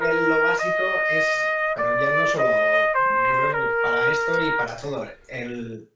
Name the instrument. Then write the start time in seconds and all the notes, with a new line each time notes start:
trumpet
0.00 A#4
0.58 D#5
1.78 D5
2.37 D#5
2.94 C5
3.53 A#4